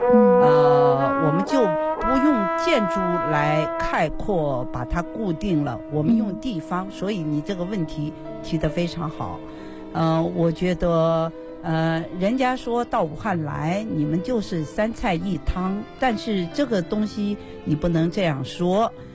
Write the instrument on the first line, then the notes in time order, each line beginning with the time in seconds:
trombone
0.00 B3
0.97 C#4
1.48 D#4
1.99 E4
3.98 D#4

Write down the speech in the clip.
嗯，呃，我们就不用建筑来概括把它固定了，我们用地方。所以你这个问题提得非常好。嗯，我觉得，呃，人家说到武汉来，你们就是三菜一汤，但是这个东西你不能这样说。